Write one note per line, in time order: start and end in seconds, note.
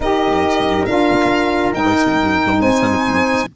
0.00 0.86 D#4
0.00 0.87 G4
0.00 2.60 A#4
0.00 0.85 D#5
0.85 1.72 D4
0.85 1.74 F4
0.85 1.72 F5
1.72 2.59 D#4
1.72 3.47 D#4
1.72 2.61 G5
2.60 3.47 C4
2.60 3.47 C5
2.60 3.47 G#5